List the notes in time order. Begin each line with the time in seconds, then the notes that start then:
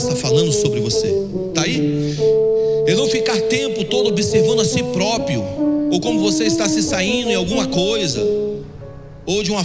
0.00 B3
0.26 A3
0.47 G#3
0.92 A3
1.07 G3
1.32 F#3
1.51 E3
1.73 D3
2.18 A3
3.88 G#3
4.30 A3
4.71 B3
5.16 C#4
5.56 D4
6.04 D#4
6.43 E4
6.62 D#4
6.87 C#4
7.06 B3
7.24 A#3
7.51 C4
7.70 C#4
8.15 G#3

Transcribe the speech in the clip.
está falando sobre você. Está aí? E não ficar tempo todo observando a si próprio, ou como você está se saindo em alguma coisa, ou de uma